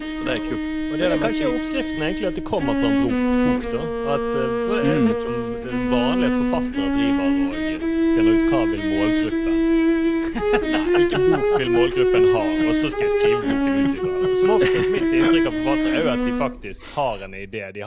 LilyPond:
\new Staff \with { instrumentName = "viola" } { \time 4/4 \tempo 4 = 116 dis'1~ | dis'4 cis'4 b4 ais4~ | ais2. b4~ | b4 cis'4. dis'8 e'4~ |
e'4 dis'4 e'2 | gis'8 dis'8 f'8 fis'8 gis'8 f'8 fis'4 | dis'4 gis'4 cis'4 fis'4~ | fis'4 e'4 dis'4 b4 | }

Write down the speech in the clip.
Så det er kult. Og Det er det kanskje at oppskriften egentlig at det kommer fra en bok, da. At, eh, for jeg Mm. vet ikke om det er vanlig at forfattere driver og eh, finner ut hva vil målgruppen. Nei. Hvilken bok vil målgruppen ha, og så skal jeg skrive boken ut ifra. Som oftest mitt inntrykk av forfattere er jo at de faktisk har en idé, de